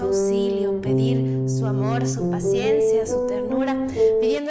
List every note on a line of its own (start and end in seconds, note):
0.00 0.85 G3
0.85 2.16 C3
2.19 2.41 F3
2.42 2.61 G3
2.61 3.05 A3
3.08 3.48 B3
3.48 3.92 C4
3.95 4.38 A3